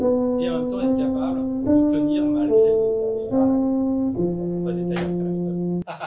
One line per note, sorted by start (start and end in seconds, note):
0.00 0.81 B3
0.81 1.64 C4
1.66 2.48 D4
2.48 3.30 A3
3.30 4.13 C4
4.17 5.82 F3